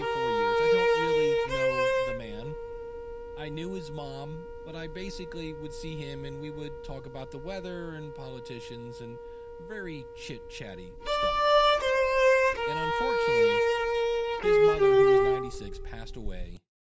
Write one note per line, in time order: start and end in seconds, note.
0.00 1.48 A#4
1.48 2.19 C5
2.19 11.06 A#4
11.06 11.80 D5
11.80 12.55 C5
12.55 14.40 A#4
14.42 14.79 G#4
14.79 15.53 G4